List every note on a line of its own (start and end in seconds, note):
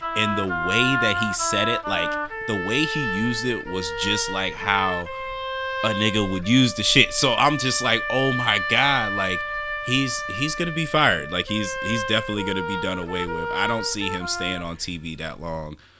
0.00 0.46 E4
0.48 1.37 F4
1.37 1.82 E4
1.82 2.28 D4
2.29 3.65 A4
3.65 4.56 A#4
4.58 5.04 A4
5.05 6.42 C5
6.42 11.46 D5
11.46 12.36 C5
12.36 13.05 A#4
13.06 13.27 A4
13.27 13.95 A#4
13.99 14.19 A4
14.19 14.65 F4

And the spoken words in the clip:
And the way that he said it, like the way he used it was just like how a nigga would use the shit. So I'm just like, oh my god, like he's he's gonna be fired. Like he's he's definitely gonna be done away with. I don't see him staying on TV that long